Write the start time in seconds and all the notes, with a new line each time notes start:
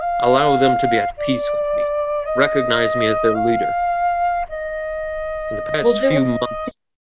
0.00 F5
1.17 D5
2.25 D#5
3.34 F5
4.48 D#5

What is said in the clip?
allow them to be at peace with me. Recognize me as their leader. In the past well, few months,